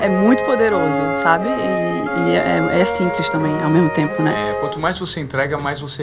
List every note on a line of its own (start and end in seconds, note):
0.00 0.68 G#3
0.00 2.73 G#4
0.00 0.68 C5
0.00 0.68 D#5
0.68 1.36 C#4
0.68 1.33 C#5
0.68 1.38 F5
1.33 2.05 C4
1.33 2.02 D#5
1.40 2.05 D#5
2.04 2.38 C#4
2.04 4.08 C#5
2.04 3.41 F5
2.38 2.72 C4
2.73 3.05 A#3
2.73 4.10 A#4
3.05 3.39 G#3
3.41 4.08 F#3
3.41 4.78 D#5
4.08 4.76 G#3
4.08 4.80 G#4
4.08 4.76 C5